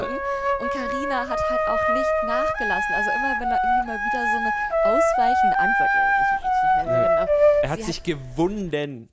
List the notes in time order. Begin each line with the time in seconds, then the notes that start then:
0.00 C#5
1.27 D#5
2.54 G#5
3.41 F#5
3.85 G#5
4.70 E5
5.13 F#5
5.54 G5
6.41 F#5
6.85 E5
7.26 D5